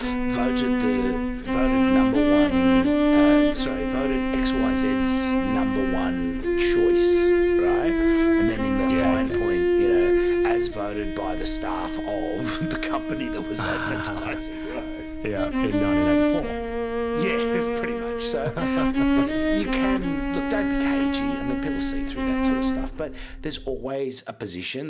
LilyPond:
\new Staff \with { instrumentName = "viola" } { \time 4/4 \tempo 4 = 84 b2 c'4 d'8 c'8 | d'4 c'2.~ | c'4 f'2 e'4 | c'4 f'2 dis'4~ |
dis'1~ | dis'4. d'16 c'16 d'4 ais4~ | ais2 c'8 cis'8 dis'8 c'8 | cis'2. c'4 | }